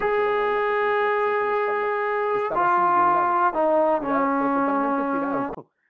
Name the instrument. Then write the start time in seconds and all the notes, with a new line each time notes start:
trombone
0.00 G#4
2.54 F4
3.53 D#4
4.01 C#4